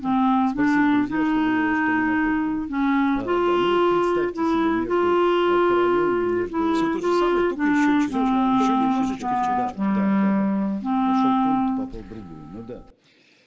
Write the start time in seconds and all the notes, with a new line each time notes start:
0.00 C4
0.54 D4
1.08 D#4
2.68 C#4
3.25 F4
4.33 E4
4.86 F4
6.49 E4
7.00 F4
7.55 D4
8.09 C4
9.18 B3
9.74 G3
10.81 C4